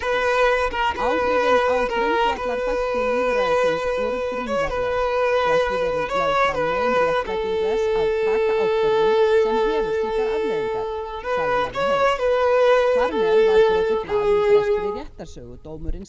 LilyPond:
\new Staff \with { instrumentName = "violin" } { \time 4/4 \tempo 4 = 128 b'4. ais'8 b'2 | ais'4 b'2.~ | b'4. cis''8 b'2~ | b'4 cis''4 b'4. a'8~ |
a'1~ | a'1 | b'4 cis''4 b'2 | a'2 gis'2 | }